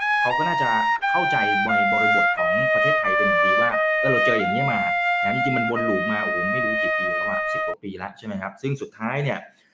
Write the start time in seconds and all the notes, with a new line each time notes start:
0.00 G#5
0.30 A#5
1.01 G5
1.68 F5
2.36 D#5
3.03 D5
3.71 D#5
4.38 F5
5.75 D#5